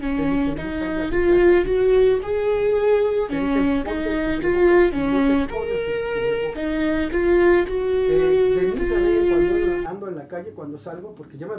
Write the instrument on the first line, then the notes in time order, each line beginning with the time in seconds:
viola
0.00 C#4
0.57 D#4
1.12 F4
1.65 F#4
2.22 G#4
3.29 C#4
3.86 D#4
4.41 F4
4.92 C#4
5.49 A#4
6.55 D#4
7.12 F4
7.67 F#4
8.77 F4